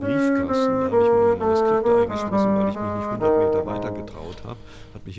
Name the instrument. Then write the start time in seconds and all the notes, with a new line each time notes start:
bassoon
0.00 C#4
0.47 C4
0.90 A#3
1.39 A3
1.82 A#3
2.08 G#3
2.30 G3
2.73 G#3
3.19 D#3
3.63 G#2